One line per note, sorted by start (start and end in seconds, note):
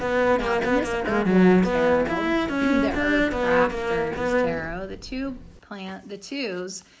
0.00 0.40 B3
0.40 0.61 A#3
0.64 0.83 B3
0.83 1.04 A#3
1.08 1.25 G#3
1.25 1.63 F#3
1.63 2.05 B3
2.08 2.49 E4
2.49 2.90 C#4
2.94 3.31 D4
3.31 3.70 B3
3.70 4.12 A#3
4.16 4.57 B3